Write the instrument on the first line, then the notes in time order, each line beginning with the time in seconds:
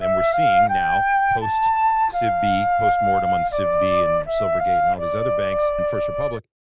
flute
0.00 E5
0.32 F5
0.68 G5
1.40 A5
2.12 F5
3.51 D5
4.26 E5
4.59 F5
4.97 D5